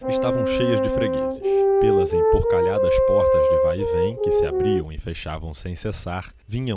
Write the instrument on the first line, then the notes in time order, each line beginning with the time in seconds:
horn
0.01 C4
1.40 G4
2.09 A4
2.41 A#4
2.73 C5
3.78 A#4
4.17 G#4
4.48 F#4